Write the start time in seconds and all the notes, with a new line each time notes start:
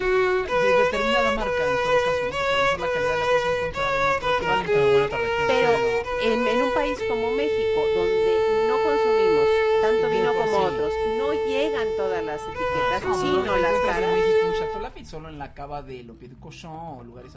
0.00 F#4
0.48 B4
0.92 C#5
1.40 B4
2.31 C#5
2.78 B4
3.74 C#5
4.21 B4
4.40 A#4
4.66 G#4
5.10 A#4
6.04 B4
6.99 A4
12.55 B4
13.03 F#4
13.47 B4
13.94 A4